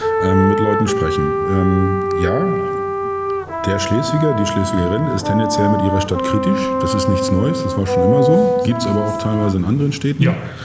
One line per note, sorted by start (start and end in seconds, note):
0.00 0.86 A4
0.86 3.47 G4
3.48 5.22 E4
5.22 6.09 D4
6.12 7.83 C4
7.83 8.69 B3
8.69 9.56 E4